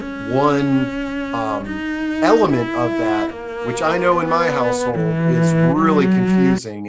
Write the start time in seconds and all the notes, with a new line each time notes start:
0.00 C#4
1.65 D#4
2.50 E4
3.30 A#3
4.12 B3
4.95 E3
5.76 F#3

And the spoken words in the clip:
one um, element of that, which I know in my household is really confusing.